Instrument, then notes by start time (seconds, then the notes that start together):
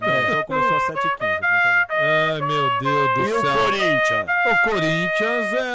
trumpet
0.01 D#5
0.50 C5
0.94 C#5
1.20 D#5
1.41 F5
1.89 D#5
2.39 C#5
2.84 C5
3.32 C#5
3.78 D#5
4.27 F5
4.70 D#5